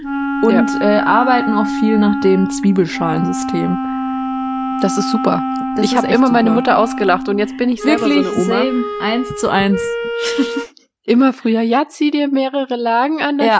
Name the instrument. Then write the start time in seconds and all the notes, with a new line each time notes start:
clarinet
0.00 C#4
2.89 C4
7.77 G#4
9.69 A#4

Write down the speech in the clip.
und äh, arbeiten auch viel nach dem Zwiebelschalensystem. Das ist super. Das ich habe immer meine super. Mutter ausgelacht und jetzt bin ich selber Wirklich, so eine Oma. same, eins zu eins. Immer früher, ja, zieh dir mehrere Lagen an, dann Ja.